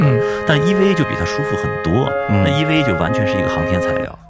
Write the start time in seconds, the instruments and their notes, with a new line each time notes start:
0.00 tuba G#3, trombone G#4, horn C5, trumpet D#5
2.03 tuba C#4, horn C#5, trumpet F5
3.03 tuba C4, horn C5, trumpet D#5